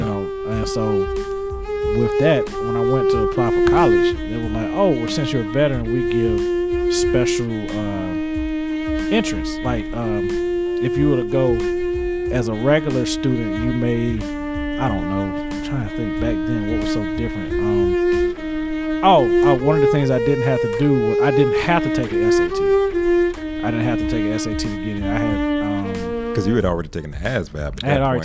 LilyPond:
\new Staff \with { instrumentName = "viola" } { \time 4/4 \tempo 4 = 72 g'2 gis'4 g'4 | f'4 dis'2 f'4~ | f'4 dis'2. | f'2. dis'4~ |
dis'4 d'2 dis'4~ | dis'4 f'4 dis'4 f'8 gis'8 | ais'4 gis'4 dis'8 f'8 g'8 f'8 | dis'2 d'4 ais4 | }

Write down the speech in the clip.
You know, and so with that, when I went to apply for college, they were like, "Oh, well, since you're a veteran, we give special uh, entrance. Like, um, if you were to go as a regular student, you may, I don't know, I'm trying to think back then what was so different. Um, oh, uh, one of the things I didn't have to do was I didn't have to take an SAT. I didn't have to take an SAT to get in. I had um, Because you had already taken the ASVAB. at I had already point.